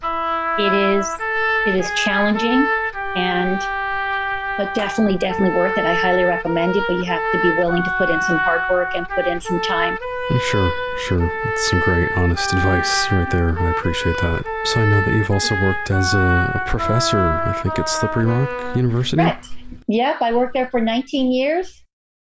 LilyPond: \new Staff \with { instrumentName = "oboe" } { \time 4/4 \tempo 4 = 102 e'2 a'4 gis'4 | a'4 g'2.~ | g'4 a'2 ais'4 | a'4 fis'2~ fis'8 g'8 |
a'4 b'2 a'4~ | a'4 g'2 a'8 b'8~ | b'8 a'4. gis'4 fis'4~ | fis'8 e'4. dis'4 b4 | }